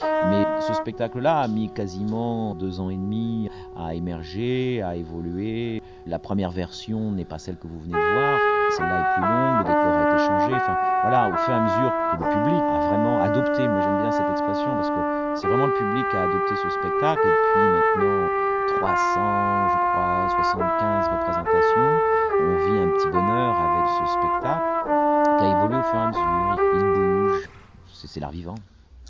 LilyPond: \new Staff \with { instrumentName = "trombone" } { \time 4/4 \tempo 4 = 70 dis'4 fis'2.~ | fis'1~ | fis'4~ fis'16 gis'4 fis'8 e'8 d'8.~ | d'16 fis'4 e'4 d'4.~ d'16~ |
d'2 g'2 | a'4 g'4 f'2 | e'4 a'4 g'4 f'4~ | f'8 e'8 d'4 e'8 f'8 g'4 | }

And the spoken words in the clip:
Mais ce spectacle-là a mis quasiment deux ans et demi à émerger, à évoluer. La première version n'est pas celle que vous venez de voir. Celle-là est plus longue, le décor a été changé. Enfin, voilà, au fur et à mesure que le public a vraiment adopté, moi j'aime bien cette expression parce que c'est vraiment le public qui a adopté ce spectacle. Et depuis maintenant 300, je crois, 75 représentations, on vit un petit bonheur avec ce spectacle qui a évolué au fur et à mesure. Il bouge. c'est l'art vivant.